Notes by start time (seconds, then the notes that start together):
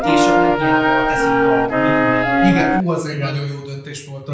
0.00 D4 F4 A#4 F5
0.58 D#4 G5
1.14 A#3 C#4
1.68 C4 D#4 G#4 D#5
2.23 C#4 F5
2.53 D#4 F#5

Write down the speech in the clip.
később nem hiába teszik be a, a Mickey mellé. Igen, ú, az egy nagyon jó döntés volt.